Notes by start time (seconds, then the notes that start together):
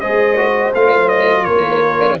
0.00 G#3 G#4 C5 D#5
0.36 F#4
0.74 A3 F4 F5
1.08 D#5
1.44 A#3 A#4 C#5